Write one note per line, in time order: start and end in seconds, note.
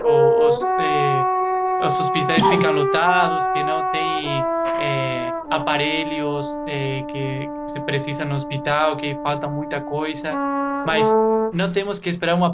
0.00 0.60 A#3
0.60 2.40 F#4
2.40 3.01 G4
3.04 4.24 F#4
4.24 5.44 E4
5.44 10.28 D4
10.28 10.89 C#4
10.91 11.52 A3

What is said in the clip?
os, eh, os hospitais ficam lotados, que não tem eh, aparelhos eh, que, que, se precisa no hospital, que falta muita coisa, mas não temos que esperar uma